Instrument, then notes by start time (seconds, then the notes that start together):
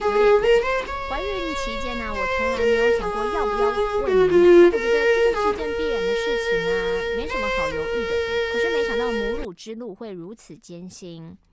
viola
0.00 G#4
0.43 A#4
0.62 C5
0.87 C#5
2.15 C5
2.57 A#4
3.00 G#4
4.07 F#4
4.30 F4
4.72 A#4
5.34 G#4
5.58 A#4
7.30 C5
7.71 A#4